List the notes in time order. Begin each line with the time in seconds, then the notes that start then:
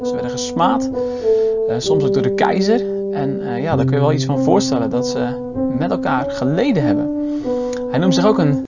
0.00 B3
0.61 C4
0.93 B3
1.21 A3
1.84 G3
3.70 C3
4.32 C4
4.92 B3
5.54 C4
6.17 C#4
6.79 D4
7.44 B3
8.01 C4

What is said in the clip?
ze werden gesmaad, eh, soms ook door de keizer. En uh, ja, daar kun je wel iets van voorstellen, dat ze met elkaar geleden hebben. Hij noemt zich ook een